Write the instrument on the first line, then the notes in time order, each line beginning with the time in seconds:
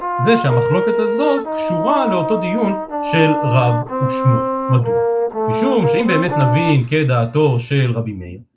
trombone
0.00 F4
0.48 A#4
1.44 D#4
2.89 D4
3.88 C4
4.81 A#3
5.33 A3
5.80 A#3
6.03 C4
6.29 D4